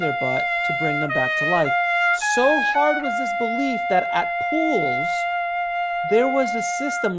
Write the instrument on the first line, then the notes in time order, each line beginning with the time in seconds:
trumpet
0.00 F5
1.08 D#5
1.64 F5
2.20 G#5
2.74 F#5
3.03 F5